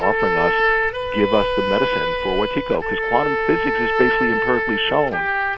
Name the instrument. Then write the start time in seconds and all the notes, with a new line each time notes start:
oboe
0.00 A4
0.92 B4
2.80 A4
5.11 G4